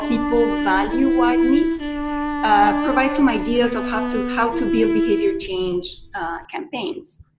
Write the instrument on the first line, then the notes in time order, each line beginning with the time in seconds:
viola
0.00 D4
0.89 E4
1.79 D4
3.60 B3
4.52 E4